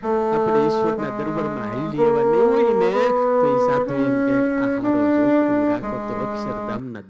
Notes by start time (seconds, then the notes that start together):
0.02 A3
0.96 G#3
1.97 A#3
2.91 B3
3.85 C#4
4.82 D4
5.82 G#3